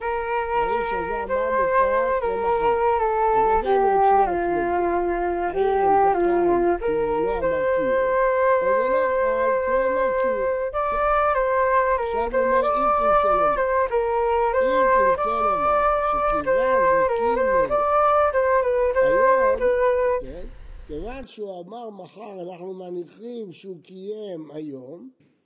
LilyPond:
\new Staff \with { instrumentName = "flute" } { \time 4/4 \tempo 4 = 95 ais'2 c''4. ais'8~ | ais'8. a'4 g'4 f'4~ f'16~ | f'8. g'4 f'4 ais'4 c''16~ | c''1~ |
c''4 d''4 c''4 ais'8 c''8 | d''4. c''8 ais'4 c''4 | d''2 c''4 ais'8 c''8 | d''4 c''8 b'8 c''4 b'4 | }